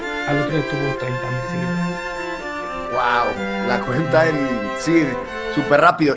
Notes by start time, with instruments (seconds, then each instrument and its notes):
0.00 cello D4 F4, flute A4, violin F5
0.26 flute D5
0.49 cello E4 G4, flute C5, violin G5
0.96 cello F4, violin A5
1.46 cello F3
1.92 cello F4
2.16 cello E4
2.39 cello D4, flute D5
2.67 cello C4
2.84 cello B3 G4
2.91 violin G5
3.35 cello G3, flute B4, violin F5
3.81 cello C4, flute C5, violin E5
4.79 cello B3
5.25 cello A3 A4, violin F#5